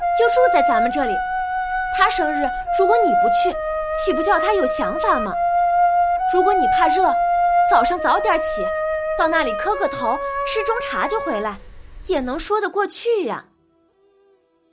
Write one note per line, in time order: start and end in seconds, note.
0.00 0.87 F5
0.87 2.64 F#5
2.64 3.51 F5
3.51 5.27 D#5
5.29 6.18 F5
6.18 7.05 F#5
7.05 7.94 F5
7.95 9.71 D#5
9.71 11.47 C#5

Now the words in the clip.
又住在咱们这里。他生日，如果你不去，岂不叫他有想法吗？如果你怕热，早上早点起，到那里磕个头，吃中茶就回来，也能说得过去呀。”